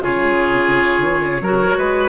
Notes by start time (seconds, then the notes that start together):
0.00 C#3 F4 G#4 C#5
1.41 F#3 F#4 A#4
1.77 G#3 B4